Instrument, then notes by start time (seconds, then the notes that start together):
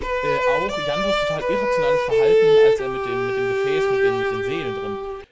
violin
0.02 B4
0.68 D5
1.40 B4
2.09 A4
2.78 G4